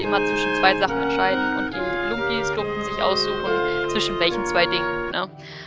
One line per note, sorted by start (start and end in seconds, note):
0.00 0.86 G#3
0.00 0.84 D#4
0.00 0.86 C5
0.00 0.87 G#5
0.84 1.28 A#3
0.84 1.26 C#4
0.84 1.71 A#4
0.84 1.71 F#5
1.28 1.71 C4
1.28 1.72 D#4
1.71 2.59 C#4
1.71 2.16 F4
1.71 2.14 G#4
1.71 2.56 F5
2.16 2.57 G4
2.16 2.58 A#4
2.56 3.43 G#3
2.56 3.00 G#4
2.56 4.29 C5
2.56 3.42 D#5
3.02 3.45 F#4
3.43 4.29 A3
3.43 5.12 F4
3.43 3.87 F5
3.87 4.30 D#5
4.29 5.12 A#3
4.29 5.12 A#4
4.29 5.12 C#5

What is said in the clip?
immer zwischen zwei Sachen entscheiden und die Lumpis durften sich aussuchen, zwischen welchen zwei Dingen. Ne?